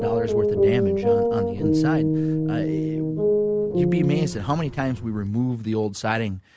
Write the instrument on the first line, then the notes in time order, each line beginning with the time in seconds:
tuba
0.00 A#3
0.27 G#3
0.55 G3
1.02 A#3
1.59 D#3
3.16 G#3
3.73 F3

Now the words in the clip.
dollars worth of damage on, on the inside. Uh, you'd be amazed at how many times we remove the old siding